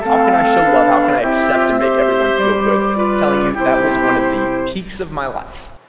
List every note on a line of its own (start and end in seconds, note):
0.00 0.61 A3
0.00 0.60 C4
0.00 1.18 A4
0.00 1.21 F5
0.60 1.21 B3
0.60 1.19 D4
1.21 2.37 C4
1.21 1.50 E4
1.21 1.79 G4
1.21 2.38 E5
1.50 1.79 F4
1.79 2.95 G4
1.79 2.97 C5
2.37 3.55 G3
2.37 3.55 D5
2.95 3.53 F4
2.95 3.53 B4
3.53 4.76 C3
3.53 4.71 E4
3.53 4.71 G4
3.53 4.77 C5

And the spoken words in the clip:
How can I show love? How can I accept and make everyone feel good? I'm telling you, that was one of the peaks of my life